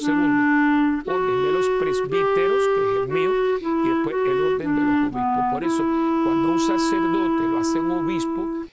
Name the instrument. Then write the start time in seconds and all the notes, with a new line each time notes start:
clarinet
0.00 D4
1.05 F#4
2.09 G4
3.07 F#4
3.60 E4
4.09 F#4
4.60 D4
5.10 B3
5.60 E4